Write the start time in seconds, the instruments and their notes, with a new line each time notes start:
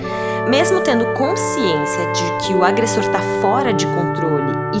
0.00 tuba F#3, trombone A3, horn A4, trumpet D5
1.22 trombone D4, trumpet C5
2.41 tuba G3, horn G4, trumpet B4
3.63 tuba D3, trumpet A4
4.18 horn F#4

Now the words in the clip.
Mesmo tendo consciência de que o agressor está fora de controle e